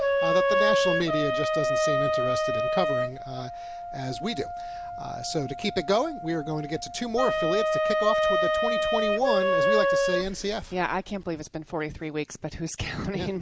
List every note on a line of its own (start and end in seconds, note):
0.00 1.02 C#5
1.06 3.09 D#5
3.09 7.15 F5
7.15 9.18 D#5
9.22 10.23 C#5